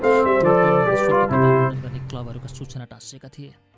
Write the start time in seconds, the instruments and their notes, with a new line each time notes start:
0.00 tuba A3, trombone C4, horn C5, trumpet F5
0.24 tuba G3, trumpet E5
0.41 tuba F3, trombone A4, trumpet D5
0.85 tuba G3, trombone G4, horn B4
1.10 trombone F4
1.29 tuba C3, trombone E4, horn G4, trumpet C5